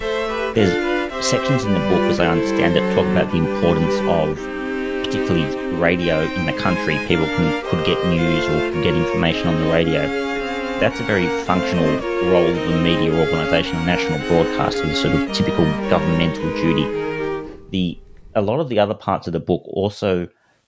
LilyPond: <<
  \new Staff \with { instrumentName = "violin" } { \time 4/4 \tempo 4 = 110 e''4 f''4 e''4 d''4 | c''2 b'2 | g'2. g''4 | gis''4 f''4 dis''4 f''4 |
cis''4 dis''4 f''2 | fis''4 f''8 dis''8 cis''4 dis''4 | f''4 fis''2 f''4 | dis''4 cis''4 b'4 ais'4 | }
  \new Staff \with { instrumentName = "violin" } { \time 4/4 c''8 b'8 a'8 b'8 c''4 b'4 | a'2 g'2 | dis'2. c''4~ | c''4 ais'4 c''2 |
ais'4 gis'2. | ais'4 c''4 ais'4. gis'8~ | gis'4 ais'4 gis'2 | ais'2~ ais'8 gis'4 g'8 | }
  \new Staff \with { instrumentName = "viola" } { \time 4/4 a'8 g'8 f'4 g'4. f'8 | e'4 d'2. | c'2. dis'4~ | dis'4 d'4 g'4 f'4~ |
f'4 dis'4 cis'2~ | cis'4 c'4 f'4 dis'4 | cis'2 dis'4 cis'4 | ais4 dis'2. | }
  \new Staff \with { instrumentName = "cello" } { \time 4/4 a4 d'4 c'4 g4 | a8 g8 fis4 g2 | c'1 | gis4 ais2 a4 |
ais4 c'4 cis'4 c'4 | ais4 a4 ais4 c'4 | cis'4 ais4 c'4 cis'4 | g2 gis4 dis4 | }
>>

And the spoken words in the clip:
There's sections in the book, as I understand it, talk about the importance of particularly radio in the country. People can could get news or could get information on the radio. That's a very functional role of a media organisation, a national broadcaster, the sort of typical governmental duty. The a lot of the other parts of the book also